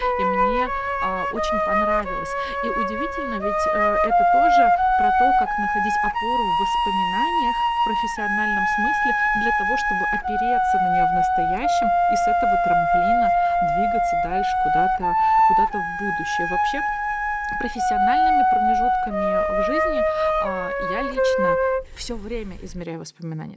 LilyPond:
\new Staff \with { instrumentName = "flute" } { \time 4/4 \tempo 4 = 88 b'4 cis''4 dis''4 cis''4~ | cis''4 dis''4 f''4 fis''4 | gis''4 ais''2. | gis''2. fis''4~ |
fis''4 f''2.~ | f''4 fis''4 a''4 gis''4~ | gis''2 fis''2 | dis''2 cis''4 c''4 | }